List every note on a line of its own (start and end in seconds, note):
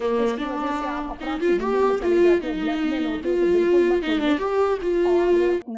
0.00 0.37 A#3
0.37 1.17 D4
1.20 1.40 D#4
1.40 1.59 F4
1.59 1.99 G4
2.02 2.41 F4
2.41 3.21 D#4
3.24 4.02 F4
4.02 4.19 D#4
4.19 4.38 D4
4.38 4.78 G4
4.81 5.61 F4